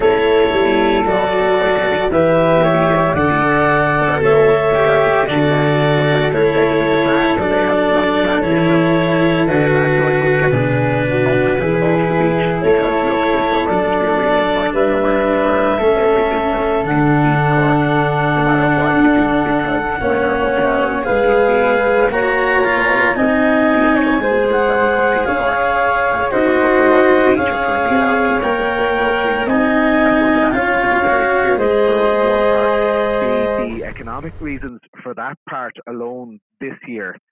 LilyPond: <<
  \new Staff \with { instrumentName = "clarinet" } { \time 4/4 \tempo 4 = 57 cis''4 d''4 e''4 fis''4 | e''4 d''4 cis''4 d''4 | cis''4 b'2. | cis''4 d''4 e''2 |
fis''1 | f''4 ais''4 gis''4~ gis''16 fis''8. | f''4 dis''4 f''4 g''4 | gis''4 f''4 dis''2 | }
  \new Staff \with { instrumentName = "flute" } { \time 4/4 a'2 b'8 cis''8 d''4 | cis''4 a'2.~ | a'2 gis'8 fis'8 gis'4 | a'2 b'4 a'4~ |
a'2. cis''4 | b'4 cis''4 dis''8. cis''16 c''4 | cis''4 c''4 cis''2 | dis''4 cis''4 c''2 | }
  \new Staff \with { instrumentName = "cello" } { \time 4/4 e'4 fis'4 g'4 a'4~ | a'8 g'8 fis'4 e'4 d'4 | e'4 fis'4 d'4 e'4~ | e'4 d'2 cis'4 |
d'2. cis'4 | gis'4 fis'8 f'8 dis'4 gis'4~ | gis'4 fis'4 gis'4 ais'4 | dis'4 f'8 fis'8 gis'2 | }
  \new Staff \with { instrumentName = "tuba" } { \time 4/4 a8 g8 fis4 e4 d4 | a4 d4 a4 fis4 | e4 d4 b,4 e4 | a4 fis4 g4 a4 |
d2 d'4 ais4 | gis4 ais4 c'4 gis4 | cis'4 dis'4 cis'8 c'8 ais4 | c'4 cis'4 gis2 | }
>>